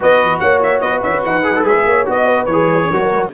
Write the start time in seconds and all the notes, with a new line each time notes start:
0.00 B3 F#4 B4 D#5
0.39 A#3 C#5 F#5
0.62 E5
0.80 B3 B4 D#5
1.02 C#4 E5
1.24 D#4 F#5
1.43 G#4
1.55 A4
1.63 G#3 G#4 E5
1.85 A#3 C#5
2.05 B3 F#4 D#5
2.25 B4
2.45 E3 C#5
2.52 G#4
2.89 F#3 F#4 A#4